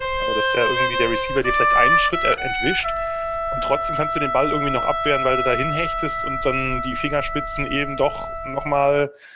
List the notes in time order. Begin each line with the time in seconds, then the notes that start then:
0.00 C5
1.44 D5
2.12 E5
2.37 F#5
2.83 E5